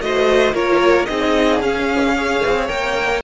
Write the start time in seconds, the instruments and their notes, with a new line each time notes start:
0.00 cello A3, viola F#4, violin C5 D#5
0.53 cello A#3, viola F4, violin A#4 C#5
1.05 cello C4, viola D#4, violin G#4 D#5
1.60 cello C#4, viola C#4, violin F5
2.16 viola G#4, violin C#5
2.45 cello C4
2.68 cello A#3, viola A#4, violin G5